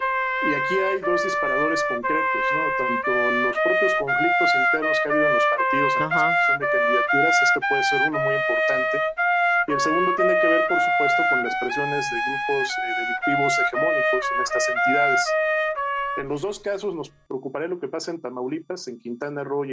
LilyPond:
\new Staff \with { instrumentName = "trumpet" } { \time 4/4 \tempo 4 = 118 c''2 d''2 | c''2 d''4 dis''4 | f''4. dis''8 d''4 c''4 | f''4 d''4 f''4 g''4 |
dis''2 f''4 cis''4 | dis''4 f''4. fis''8 gis''4~ | gis''4 fis''4 f''4 dis''4 | cis''8 dis''8 f''4 dis''4 cis''4 | }